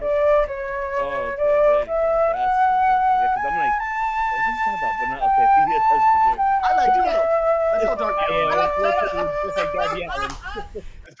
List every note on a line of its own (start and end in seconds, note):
0.00 0.46 D5
0.47 1.37 C#5
1.37 1.83 D5
1.87 2.33 E5
2.33 3.36 F#5
3.36 3.79 G#5
3.79 5.17 A5
5.20 5.65 G5
5.65 6.35 A5
6.37 6.59 G5
6.59 7.05 F#5
7.05 7.96 E5
7.96 10.03 D5